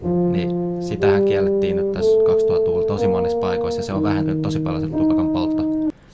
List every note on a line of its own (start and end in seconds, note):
0.03 0.99 F3
0.99 1.97 G3
1.98 2.96 A3
2.97 3.91 A#3
3.91 4.90 D#3
4.92 5.90 D#4